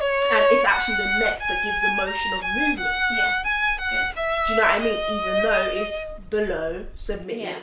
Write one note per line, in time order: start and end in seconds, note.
0.00 0.67 C#5
0.67 1.36 F#5
1.39 2.06 G#5
2.06 2.41 A#5
2.41 2.76 G#5
2.76 3.44 F#5
3.44 3.78 G#5
3.78 4.12 F#5
4.16 4.79 E5
4.79 6.17 D#5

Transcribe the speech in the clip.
and it's actually the neck that gives the motion of movement Yeah, it's good. do you know what I mean? Even though it's below submitted Yeah.